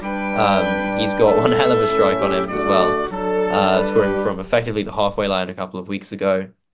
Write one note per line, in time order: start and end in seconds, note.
0.00 1.23 G3
0.00 1.55 D4
0.00 1.27 B4
0.00 1.26 G5
1.23 1.85 A3
1.23 2.18 A4
1.23 2.47 E5
1.55 1.86 B3
1.86 2.48 A2
1.86 2.46 C#4
2.18 2.49 G4
2.46 3.09 D3
2.46 3.08 A3
2.46 3.12 F#4
2.46 3.09 D5
3.09 3.71 F#3
3.09 4.34 D4
3.09 3.71 A4
3.09 4.01 A4
3.71 4.35 G3
3.71 4.33 B4
4.01 4.31 G4